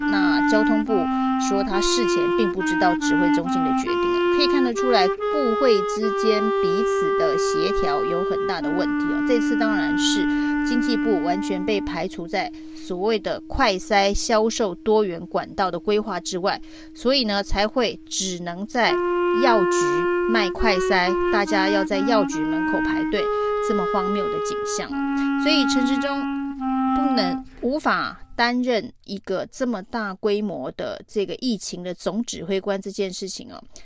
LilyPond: \new Staff \with { instrumentName = "clarinet" } { \time 4/4 \tempo 4 = 70 d'4 c'4 f'4 dis'8 d'8 | c'8 f'4 g'8 gis'4 g'4~ | g'2 d'2~ | d'2 dis'2~ |
dis'1~ | dis'2 f'2 | fis'8 f'8 dis'8 cis'8 dis'4 gis'4~ | gis'4 cis'2 c'4 | }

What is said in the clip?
那交通部说他事前并不知道指挥中心的决定哦，可以看得出来部会之间彼此的协调有很大的问题哦。这次当然是经济部完全被排除在。所谓的快筛销售多元管道的规划之外，所以呢才会只能在药局卖快筛，大家要在药局门口排队，这么荒谬的景象。所以陈时中不能无法担任一个这么大规模的这个疫情的总指挥官这件事情哦。